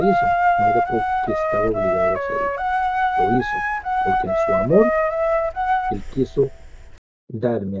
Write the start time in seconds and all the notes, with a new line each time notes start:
0.00 F5
0.85 F#5
1.27 D#5
1.73 E5
2.14 C#5
2.57 F#5
3.38 G#5
3.83 F#5
4.26 E5
4.69 D#5
5.09 E5
5.53 F#5